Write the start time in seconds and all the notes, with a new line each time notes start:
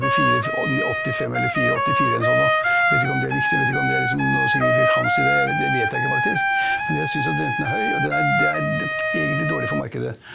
0.01 C#5
0.42 D#5
1.34 F5
1.54 D#5
1.75 C#5
2.20 D#5
2.63 F5
3.04 F#5
3.29 G#5
3.72 F#5
4.18 G#5
4.60 D#5
5.03 F5
5.47 G5
5.92 G#5
6.35 G5
6.78 G#5
7.64 G5
8.10 F5
8.53 D#5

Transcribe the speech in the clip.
til 4,85 eller 4,84 eller sånt. Jeg vet ikke om det er viktig, jeg vet ikke om det er liksom noe signifikans i det, det vet jeg ikke faktisk. Men jeg syns at renten er høy, og det er, det er, egentlig dårlig for markedet.